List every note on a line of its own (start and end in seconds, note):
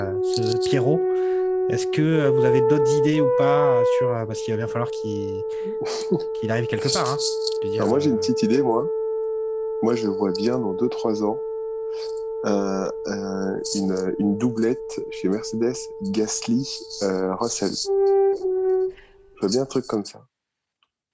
0.00 2.11 F#4
2.11 3.12 A4
3.12 4.18 B4
4.18 17.84 A4
17.84 18.37 G4
18.40 18.92 F#4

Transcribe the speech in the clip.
ce Pierrot. Est-ce que euh, vous avez d'autres idées ou pas euh, sur euh, parce qu'il va bien falloir qu'il qu'il arrive quelque part. Hein, dire, Alors moi, j'ai une petite idée, moi. Moi, je vois bien dans 2-3 ans euh, euh, une, une doublette chez Mercedes, Gasly, euh, Russell. Je vois bien un truc comme ça.